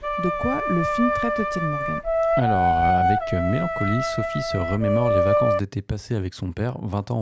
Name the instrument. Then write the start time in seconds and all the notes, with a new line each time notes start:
flute
0.02 D5
2.03 E5
2.40 F#5
3.19 E5
4.80 D5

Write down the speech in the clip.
De quoi le film traite-t-il, Morgan Alors avec mélancolie, Sophie se remémore les vacances d'été passées avec son père 20 ans